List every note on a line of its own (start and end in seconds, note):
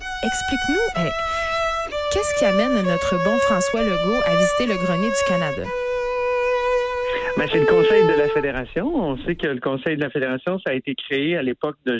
0.00 0.94 F#5
0.94 1.87 E5
1.91 2.83 D5
2.83 3.76 C#5
3.76 4.66 D5
4.66 5.60 C#5
5.64 7.50 B4
7.50 8.43 A4